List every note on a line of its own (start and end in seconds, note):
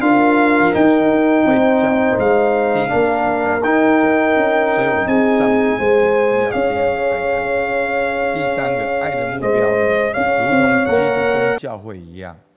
0.00 0.72 D4
0.00 0.73 F4
0.00 1.46 A#4
0.00 0.73 F5
0.73 2.87 D#4
0.73 1.45 D#4
0.73 2.19 G5
1.45 2.17 C4
1.45 2.91 C5
2.18 2.91 G#3
2.18 3.63 F5
2.87 3.63 A#3
2.87 3.60 D4
2.87 5.08 A#4
3.63 4.35 D#4
3.63 5.79 D#4
3.63 5.07 G5
4.35 5.06 C#4
5.06 5.78 C4
5.06 5.79 G#4
5.06 6.51 G#5
5.79 6.52 G#3
5.79 10.85 G#4
5.79 6.51 C5
6.51 9.41 C#4
6.51 9.41 C#5
6.51 9.40 F5
9.41 10.13 G#3
9.41 10.13 C5
9.41 10.13 D#5
10.13 10.50 C#4
10.13 11.58 C#5
10.13 10.85 F5
10.50 10.86 C4
10.85 11.58 A#3
10.85 11.58 A#4
10.85 11.58 F#5